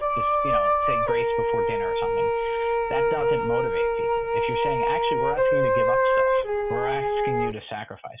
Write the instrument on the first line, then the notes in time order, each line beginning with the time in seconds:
flute
0.00 D5
1.07 A#4
5.36 C5
6.43 G#4